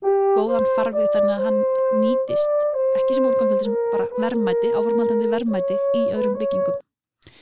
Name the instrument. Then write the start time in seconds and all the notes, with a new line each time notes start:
horn
0.02 G4
0.46 C5
0.92 D5
1.37 C5
2.27 D5
2.73 C5
3.64 A#4
4.10 B4
4.31 A#4
5.47 C#5
6.14 B4
6.33 C#5